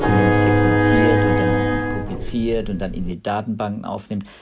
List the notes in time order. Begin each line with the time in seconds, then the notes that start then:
0.00 G#2 B3 D#4 G#4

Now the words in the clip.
sie nämlich sequenziert und dann publiziert und dann in die Datenbanken aufnimmt.